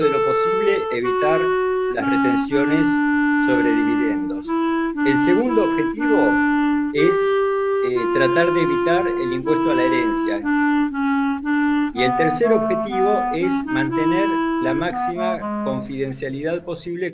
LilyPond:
\new Staff \with { instrumentName = "clarinet" } { \time 4/4 \tempo 4 = 121 a'2 fis'2 | cis'4 d'2.~ | d'4 e'4 d'4 e'4 | d'2 g'2 |
f'2. e'4~ | e'4 d'4 cis'4 d'4 | b4 a4 b4 cis'8 dis'8 | e'2 b8 a8 gis4 | }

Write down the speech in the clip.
de lo posible, evitar las retenciones sobre dividendos. El segundo objetivo es eh, tratar de evitar el impuesto a la herencia. Y el tercer objetivo es mantener la máxima confidencialidad posible